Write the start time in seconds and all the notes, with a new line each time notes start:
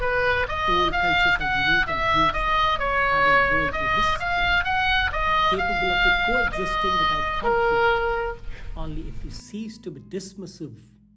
0.00 B4
0.48 D#5
0.92 F5
1.39 F#5
1.86 E5
2.33 D#5
2.79 C#5
3.72 D#5
4.19 F5
4.64 F#5
5.12 D#5
5.57 F5
6.52 D#5
7.43 A#4